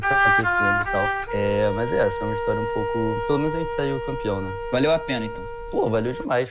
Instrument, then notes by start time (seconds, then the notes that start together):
oboe
0.02 G4
0.43 F4
0.84 G4
1.26 A#4